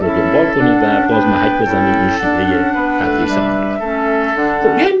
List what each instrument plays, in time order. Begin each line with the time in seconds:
0.00 bassoon C#4, clarinet E4, oboe A4, flute E5
0.56 clarinet D4, bassoon D4, flute F#5
0.82 bassoon C#4
1.09 bassoon B3, oboe B4, flute G5
1.64 bassoon C#4, clarinet E4, oboe A4
2.17 clarinet D4, bassoon D4, flute F#5
2.46 bassoon C#4
2.73 bassoon B3, oboe B4
2.99 bassoon A3
3.27 bassoon G3, flute E5
3.79 bassoon A3, clarinet C#4, oboe A4
4.34 bassoon D3, clarinet D4, flute F#5
4.61 clarinet C#4